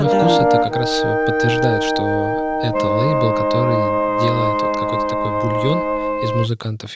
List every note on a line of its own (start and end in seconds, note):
0.00 0.66 A#3
0.00 0.68 D4
0.00 2.72 A#4
0.00 0.69 F5
0.66 2.71 D#3
0.66 6.47 D#4
0.66 2.74 G5
2.72 6.47 G#3
2.72 6.47 C5
2.72 6.47 G#5